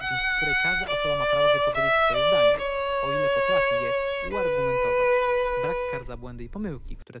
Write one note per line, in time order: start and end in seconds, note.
0.00 0.86 F#5
0.87 1.73 D5
1.74 2.14 E5
2.14 2.56 D5
2.58 4.30 C#5
4.31 6.02 B4